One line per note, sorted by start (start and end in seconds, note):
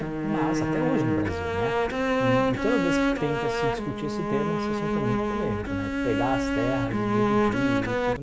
0.00 1.25 D#3
1.27 1.90 A#3
1.90 2.53 C4
2.57 3.16 C#4
3.16 3.77 A#3
3.77 5.64 G#3
5.65 6.90 C#4
6.91 7.52 G#3
7.52 7.84 C#4
7.85 8.16 B3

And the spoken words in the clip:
mas até hoje no Brasil, né? E toda vez que tenta se discutir esse tema, esse assunto é muito polêmico, né? Pegar as terras e dividir e tudo